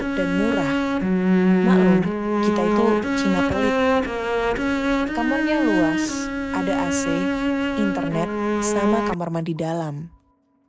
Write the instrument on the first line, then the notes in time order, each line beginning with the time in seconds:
cello
0.00 C#4
1.01 F#3
2.04 G#3
3.03 C#4
3.52 C4
4.05 A#3
4.56 C#4
5.07 D#4
6.08 C#4
8.11 G#3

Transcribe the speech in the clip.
dan murah. Maklum, kita itu Cina pelit. Kamarnya luas, ada AC, internet, sama kamar mandi dalam.